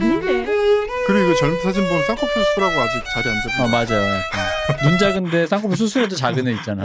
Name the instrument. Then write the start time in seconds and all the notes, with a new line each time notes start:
violin
0.00 E4
0.21 F#4
0.45 G#4
0.88 B4
1.73 C#5
2.17 D5
2.58 E5
3.05 F#5
3.47 G5
3.64 F#5
3.88 E5
4.34 D#5
4.77 E5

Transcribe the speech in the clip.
아닌데. 그리고 이거 젊을 때 사진 보면 쌍꺼풀 수술하고 아직 자리 안 잡은 아거 맞아요. 약간 눈 작은데 쌍꺼풀 수술해도 작은 애 있잖아.